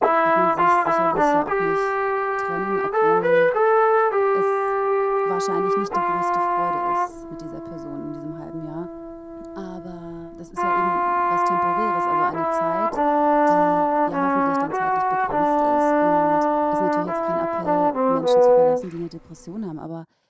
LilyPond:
\new Staff \with { instrumentName = "trombone" } { \time 4/4 \tempo 4 = 102 e'4 f'8 e'8 d'8 g'4.~ | g'4 a'8 b'8 a'4 g'4~ | g'2 f'2 | e'1~ |
e'2 f'2~ | f'4 e'4 d'2 | cis'4 fis'4 d'2~ | d'4 e'4 d'8 c'8 b4 | }